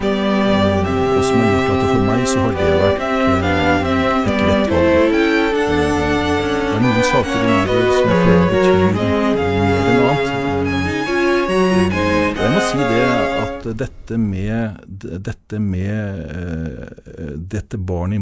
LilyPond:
<<
  \new Staff \with { instrumentName = "violin" } { \time 4/4 \tempo 4 = 141 d''2 e''2~ | e''2 d''4 e''4 | f''4 e''4 d''4 c''4 | g''4 fis''2. |
g''4 fis''8 e''8 dis''4 cis''4~ | cis''4 dis''4 f''2~ | f''4 gis''2 ais''4 | gis''4 fis''4 f''2 | }
  \new Staff \with { instrumentName = "violin" } { \time 4/4 g'1~ | g'1~ | g'2. a'4~ | a'1 |
b'4 cis''4 b'2 | ais'4 gis'2.~ | gis'2 cis''2 | c''4 dis''4 cis''2 | }
  \new Staff \with { instrumentName = "viola" } { \time 4/4 b2 c'2~ | c'2 g4 c'4 | d'4 c'4 b4 e'4~ | e'4 d'2.~ |
d'4 cis'4 fis'4 gis'4 | fis'4 c'4 cis'2~ | cis'4. dis'8 f'4 fis'8 f'8 | dis'4 gis'2. | }
  \new Staff \with { instrumentName = "cello" } { \time 4/4 g2 c2~ | c4 c'4 b4 c'4 | b4 c'4 g4 a4 | cis'4 d'2 cis'4 |
b4 ais4 b4 f4 | fis4 gis4 cis2~ | cis2 cis'4 fis4 | gis4 c'4 cis'2 | }
>>